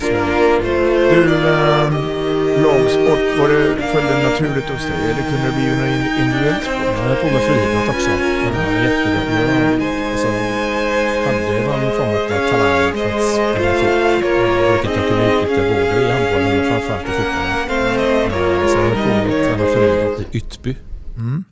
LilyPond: <<
  \new Staff \with { instrumentName = "violin" } { \time 4/4 \tempo 4 = 95 ais'4 c''4 d''4 dis''4~ | dis''2 f''4 g''4~ | g''2.~ g''8 gis''8~ | gis''4. g''2 gis''8~ |
gis''2~ gis''8 dis''4 f''8~ | f''8 dis''4 f''4 cis''4 dis''8~ | dis''8 f''2~ f''8 fis''4 | f''8 dis''8 cis''4 dis''8 cis''8 c''4 | }
  \new Staff \with { instrumentName = "violin" } { \time 4/4 f'2 ais'2~ | ais'1~ | ais'2~ ais'8 c''4.~ | c''8 b'8 ais'2~ ais'8 c''8~ |
c''2.~ c''8 cis''8~ | cis''8 c''2 ais'4 gis'8~ | gis'2. ais'4 | c''4 ais'2 gis'4 | }
  \new Staff \with { instrumentName = "viola" } { \time 4/4 d'4 f'2 g'4~ | g'2 d'4 dis'4~ | dis'1~ | dis'8 f'4 dis'2~ dis'8~ |
dis'2~ dis'8 gis'4.~ | gis'4. f'2 dis'8~ | dis'8 cis'2.~ cis'8 | c'4 f'4 dis'2 | }
  \new Staff \with { instrumentName = "cello" } { \time 4/4 ais4 a4 ais4 dis4~ | dis4 dis'4 ais4 dis4~ | dis4. dis'8 d'8 c'8 ais8 gis8~ | gis8 cis'4 dis'4 dis4 gis8~ |
gis2.~ gis8 cis'8~ | cis'8 gis4 a4 ais4 c'8~ | c'8 cis'2~ cis'8 ais4 | a4 ais8 gis8 g8 dis8 gis4 | }
>>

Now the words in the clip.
Så. så är det. Så är det. Du, ehm, lagsport, var det, följde det naturligt hos dig? Eller kunde det bli någon in- individuell sport? Ja, jag höll på med friidrott också. Mm. Uh, jag alltså, hade någon form av talang för att springa fort. Uh, vilket jag kunde utnyttja både i handbollen men framförallt i fotbollen. Mm. Uh, så jag höll på att träna friidrott i Ytby. Mm.